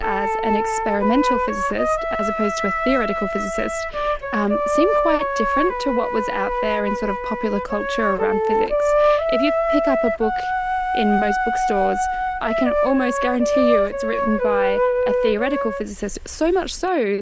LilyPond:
\new Staff \with { instrumentName = "flute" } { \time 4/4 \tempo 4 = 121 a'2 b'4 cis''8 dis''8 | e''1 | d''8 cis''8 d''4. cis''4 b'8~ | b'2.~ b'8 cis''8~ |
cis''8 a'4 d''4 e''4.~ | e''8 fis''2.~ fis''8~ | fis''4 e''8 d''8 cis''4 d''4 | cis''4 b'2 cis''4 | }